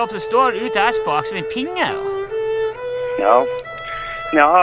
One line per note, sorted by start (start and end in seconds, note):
0.00 1.82 A4
1.86 2.30 G4
2.30 2.74 A4
2.74 3.64 B4
3.64 4.55 E5